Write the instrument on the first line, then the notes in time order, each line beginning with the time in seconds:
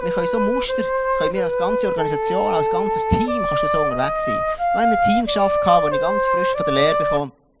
flute
0.00 B4
0.67 C5
1.33 B4
1.97 A4
3.27 D5
3.90 D#5
4.57 F5
5.26 D5
5.91 C5
6.54 D5